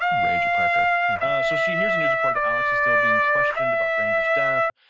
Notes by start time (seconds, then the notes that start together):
0.00 F5
1.20 E5
2.34 D5
3.56 E5